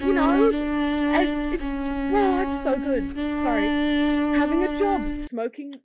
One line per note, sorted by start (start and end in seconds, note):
0.00 0.51 C#4
0.51 1.57 D4
1.60 3.15 C#4
3.15 5.27 D4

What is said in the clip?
You pretty know? it's wow, it's so good. Sorry. Having a job, smoking